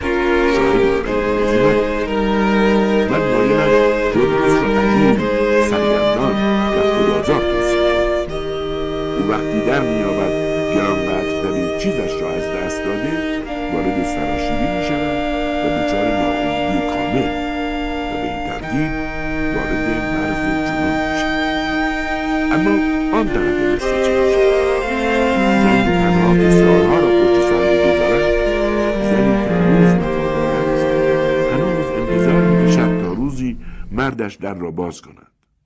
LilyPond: <<
  \new Staff \with { instrumentName = "violin" } { \time 4/4 \tempo 4 = 58 ais'4 c''4 ais'4 c''4 | ais'4 c''8 d''8 dis''4 d''4 | dis''1~ | dis''4 f''2.~ |
f''2 g''2~ | g''2. dis''4 | f''4. dis''8 d''2~ | d''4 c''2. | }
  \new Staff \with { instrumentName = "violin" } { \time 4/4 f'8 g'8 gis'4 ais'4 gis'4 | g'8 ais'8 gis'4 ais'2~ | ais'1~ | ais'1~ |
ais'1~ | ais'2. c''4~ | c''4 ais'8 a'8 ais'2~ | ais'8 gis'8 g'2 f'8 dis'8 | }
  \new Staff \with { instrumentName = "viola" } { \time 4/4 cis'4 dis'2.~ | dis'2 g'4 f'4 | g'1~ | g'4 d'2.~ |
d'2 dis'2~ | dis'2~ dis'8 f'8 g'4 | c'4 f'2. | ais2. a4 | }
  \new Staff \with { instrumentName = "cello" } { \time 4/4 ais4 gis4 g4 gis4 | dis8 g8 gis4 g8 gis8 ais4 | dis1 | dis'4 ais2.~ |
ais2 dis2~ | dis4 dis'4. d'8 c'8 ais8 | a8 g8 f4 ais4. gis8 | g8 f8 dis2 f4 | }
>>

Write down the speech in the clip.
شاهدی برای این موضوع نداریم من مایلم ردروس را عجول، سرگردان و خدازار توصیف کنم او وقتی در میابد گرانقدرترین چیزش را از دست داده وارد سراشیبی می شود و دچار ناامیدی کامل و به این ترتیب وارد مرز جنون می شود. اما آن طرف قصه چه می شود؟ زنی تنها که سالها را پشت سر می‌گذارد زنی که هنوز وفادار است هنوز انتظار می‌کشد تا روزی مردش در را باز کند